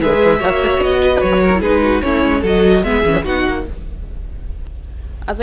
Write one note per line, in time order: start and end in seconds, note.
0.00 0.40 G#3
0.00 0.39 G#4
0.00 0.39 B4
0.00 0.83 E5
0.39 0.77 A#3
0.39 1.51 F#4
0.39 1.00 C#5
0.77 1.18 B3
0.77 1.20 D#5
1.03 1.42 B4
1.20 1.60 F#3
1.20 1.61 C#5
1.42 1.60 A#4
1.54 1.62 E4
1.60 2.01 G#3
1.60 2.03 D#4
1.60 1.81 G#4
1.60 2.01 B4
1.82 2.03 F#4
2.01 2.24 A3
2.01 2.43 C#4
2.01 2.40 E4
2.01 2.42 C#5
2.24 2.43 G#3
2.40 2.83 F#3
2.40 2.84 F#4
2.40 2.80 A4
2.46 2.83 D#5
2.83 3.03 G#3
2.83 3.04 B3
2.83 3.24 G#4
2.83 3.24 E5
3.04 3.24 E3
3.04 3.24 C#4
3.24 3.45 B3
3.24 3.64 D#4
3.24 3.64 F#4
3.24 3.66 F#5
3.47 3.67 A#3